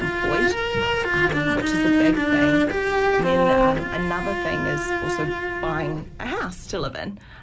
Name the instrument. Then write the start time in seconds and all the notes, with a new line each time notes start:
cello
0.00 F4
0.50 A#4
1.04 F4
1.32 D4
1.60 D#4
2.15 D4
2.70 G4
3.23 C4
3.78 F4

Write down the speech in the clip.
employed, Right. um, which is a big thing. And then um, another thing is also buying a house to live in.